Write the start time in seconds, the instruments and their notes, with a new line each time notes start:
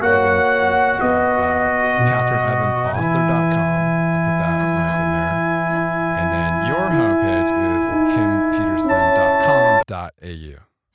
0.00 tuba A#3, trombone F#4, horn C#5, trumpet F#5
1.00 tuba B3, horn B4, trumpet D#5
1.98 tuba B2
2.93 tuba E3, trombone E4, trumpet G#5
6.89 tuba E4
7.90 tuba D#4
8.83 tuba C#4, horn C#5, trumpet A5